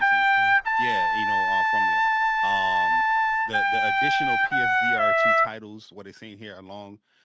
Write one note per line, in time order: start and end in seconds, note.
0.00 0.60 G5
0.64 3.52 A5
3.52 4.49 G5
4.50 4.98 F#5
4.98 5.46 E5